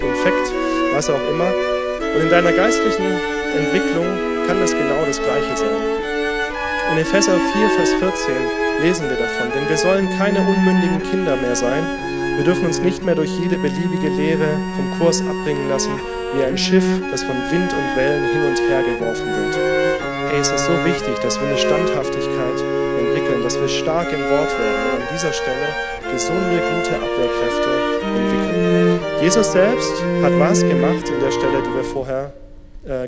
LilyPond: <<
  \new Staff \with { instrumentName = "violin" } { \time 4/4 \tempo 4 = 60 b'8 cis''8 d''4 e''4 fis''4 | e''2 fis''8 gis''8 a''4 | gis''4 fis''8 gis''8 a''4 gis''4~ | gis''4 ais''2.~ |
ais''4 gis''2 fis''4 | f''4 dis''4 cis''2 | f''4 g''4 f''4 d''4 | dis''4 d''8 c''4. ais'4 | }
  \new Staff \with { instrumentName = "violin" } { \time 4/4 fis'4 b'4 a'2 | gis'4 a'4. b'8 cis''4 | b'8 cis''2.~ cis''8~ | cis''1~ |
cis''2.~ cis''8 c''8 | cis''4 c''4 gis'2 | cis''2 c''4 ais'4~ | ais'8 a'8 ais'4. a'8 f'4 | }
  \new Staff \with { instrumentName = "viola" } { \time 4/4 d'8 e'8 fis'4 e'4 d'8 cis'8 | b4 cis'4 d'4 e'8 fis'8 | gis'4 a'8 gis'8 fis'2 | f'4 fis'2.~ |
fis'4. f'16 dis'16 f'4 fis'4 | gis'4. fis'8 f'2 | gis'4 ais'4 f'2 | dis'8 f'8 g'4 f'8. dis'16 d'4 | }
  \new Staff \with { instrumentName = "cello" } { \time 4/4 b2 cis'4 d'4 | e'4 a4 d'4 cis'8 dis'8 | e'4 a4 fis4 cis'4 | cis4 fis2~ fis8 gis8 |
ais8 fis8 cis'4 ais4 dis4 | cis4 gis4 cis2 | cis'8 c'8 ais4 a4 ais8 d'8 | g8 f8 dis4 f4 ais,4 | }
>>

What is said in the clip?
Infekt, was auch immer. Und in deiner geistlichen Entwicklung kann das genau das Gleiche sein. In Epheser 4, Vers 14 lesen wir davon, denn wir sollen keine unmündigen Kinder mehr sein. Wir dürfen uns nicht mehr durch jede beliebige Lehre vom Kurs abbringen lassen, wie ein Schiff, das von Wind und Wellen hin und her geworfen wird. Hey, es ist so wichtig, dass wir eine Standhaftigkeit entwickeln, dass wir stark im Wort werden und an dieser Stelle gesunde, gute Abwehrkräfte entwickeln. Jesus selbst hat was gemacht in der Stelle, die wir vorher äh,